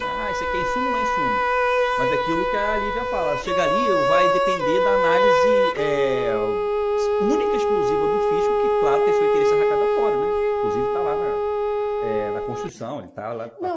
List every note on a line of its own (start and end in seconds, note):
0.00 3.43 B4
3.46 4.59 C#5
4.59 5.75 B4
5.76 12.68 G#4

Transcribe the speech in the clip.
Né? Ah, isso aqui é insumo ou não é insumo? Mas aquilo que a Lívia fala, chega ali, vai depender da análise é, única e exclusiva do fisco, que, claro, tem seu interesse arrecadatório, né? Inclusive está lá na, é, na Constituição, ele está lá não.